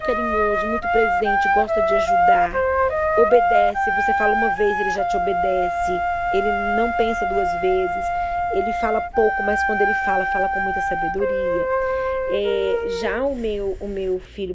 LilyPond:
\new Staff \with { instrumentName = "flute" } { \time 4/4 \tempo 4 = 145 dis''2 f''4 g''4 | e''4 f''4 c''4 dis''4 | f''4 g''2 gis''4 | f''1~ |
f''1~ | f''2 g''2~ | g''2. c''4~ | c''2 ais'2 | }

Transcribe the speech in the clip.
carinhoso, muito presente, gosta de ajudar. obedece, você fala uma vez, ele já te obedece. Ele não pensa duas vezes. Ele fala pouco, mas quando ele fala, fala com muita sabedoria. É, já o meu, o meu filho